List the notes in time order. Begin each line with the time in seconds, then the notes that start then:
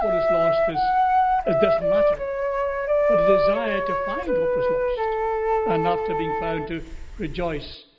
0.00 E5
0.71 F#5
1.44 E5
1.80 D5
2.17 C#5
2.87 D5
3.54 C#5
4.26 B4
4.96 A4